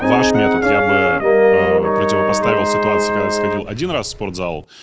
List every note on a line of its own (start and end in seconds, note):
0.00 0.61 C4
0.00 0.61 D#4
0.00 1.21 G#4
0.00 0.31 G#5
0.34 0.62 F#5
0.61 1.21 C#4
0.61 1.20 C#4
0.61 1.19 F5
1.19 2.41 G3
1.19 1.82 A#3
1.19 2.40 A#4
1.19 1.80 D#5
1.82 3.64 D#4
1.82 2.42 C#5
2.40 3.62 G#3
2.40 3.61 G#4
2.40 3.63 C5